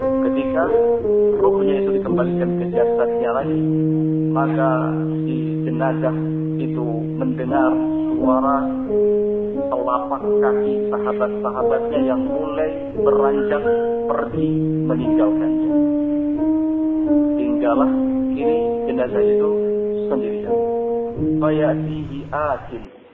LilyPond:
\new Staff \with { instrumentName = "tuba" } { \time 4/4 \tempo 4 = 88 c'4 ais8 gis8 g4 f4 | ais4 dis2.~ | dis2. dis'4 | c'4 gis4 cis'4 gis4~ |
gis4 ais8 c'8 cis'4 gis4 | ais4 dis4 dis'4 d'4 | dis'4 d'4 c'4 ais4 | gis2 ais4 dis4 | }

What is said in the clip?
Ketika ruhnya itu dikembalikan ke jasadnya lagi, maka si jenazah itu mendengar suara telapak kaki sahabat-sahabatnya yang mulai beranjak pergi meninggalkannya. Tinggallah kini jenazah itu sendirian. Fayatihi atin.